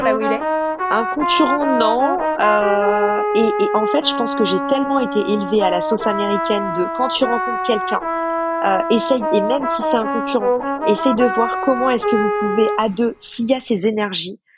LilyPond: \new Staff \with { instrumentName = "trombone" } { \time 4/4 \tempo 4 = 150 c'8 cis'8 dis'4 fis'4 f'4 | dis'4 cis'8 dis'8 f'8 g'8 gis'4~ | gis'2 cis'2~ | cis'2 dis'4 e'4~ |
e'2 fis'2 | e'2. dis'4 | e'8 dis'8 cis'4 b8 cis'8 dis'8 e'8 | fis'2 gis'2 | }